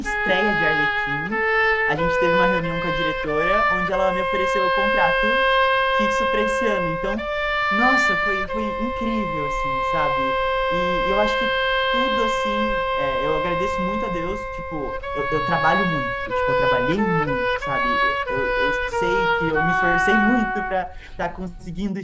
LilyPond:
\new Staff \with { instrumentName = "oboe" } { \time 4/4 \tempo 4 = 92 gis'2 a'4 b'4 | c''4 d''4 c''2~ | c''2. d''4~ | d''4 c''2.~ |
c''1~ | c''2. cis''4~ | cis''4 b'4 a'8 b'8 cis''4 | b'4 ais'4 fis'2 | }